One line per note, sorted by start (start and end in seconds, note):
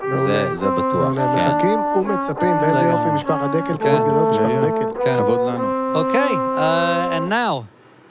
0.00 0.58 G4
0.60 1.16 C4
1.16 2.03 D4
2.05 2.34 C#4
2.38 3.23 D4
3.23 3.78 C#4
3.78 4.94 A3
4.96 5.54 B3
5.56 7.30 C4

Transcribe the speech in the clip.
מעולה. זה- בטוח, מעולה, כן. מחכים ומצפים, ואיזה. יופי, משפחת דקל, כן. כבוד גדול, משפחת. דקל. כן. כבוד לנו. Okay, uh, and now